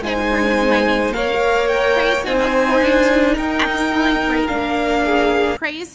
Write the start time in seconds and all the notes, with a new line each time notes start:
0.00 G#3 D#4 C5 G#5
1.12 A#3 A#4 C#5 F5
1.68 G5
2.24 C4 D#4 C5 G#5
2.81 D4
3.34 D#4 A#4 G5
4.46 A#3 D4 F5
5.05 G#4